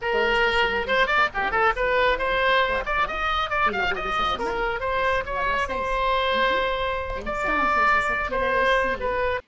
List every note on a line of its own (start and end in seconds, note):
0.01 0.87 A#4
0.87 1.07 C5
1.07 1.28 D5
1.34 1.51 G4
1.51 1.73 A4
1.76 2.18 B4
2.18 2.84 C5
2.85 3.07 D5
3.07 3.49 D#5
3.49 3.71 D5
3.72 3.94 F5
3.95 4.39 D#5
4.39 4.80 A#4
4.80 5.23 C5
5.25 5.68 C#5
5.68 7.21 C5
7.25 8.31 D5
8.31 8.96 C5
9.00 9.40 B4